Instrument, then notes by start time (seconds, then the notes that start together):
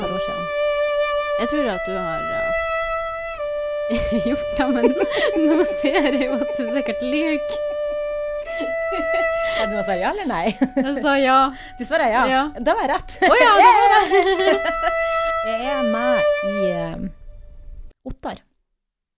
violin
0.00 D5
1.72 E5
3.38 D5
8.45 E5
10.14 F#5
14.34 E5
15.64 D5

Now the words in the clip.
par år siden? Jeg tror at du har uh, gjort det, men nå ser jeg jo at du sikkert lyver. Ja, du svare ja eller nei? Jeg sa ja. Du svarer ja. Ja. Da var jeg rett. Å ja, det var det! Jeg er med i eh, Ottar.